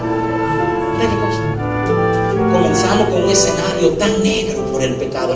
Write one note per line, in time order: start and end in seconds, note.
0.00 1.57 A3
0.00 1.58 E4
0.00 0.79 A4
0.00 1.54 A5
0.79 1.57 C#5
1.54 2.35 B3
1.54 1.93 D4
1.54 2.34 D5
1.54 1.93 F#5
1.93 2.31 E4
1.93 2.34 G5
2.34 3.13 A#3
2.34 3.91 F#4
2.34 3.12 C#5
2.34 3.12 F#5
3.12 3.92 B3
3.12 3.92 B4
3.12 3.90 D5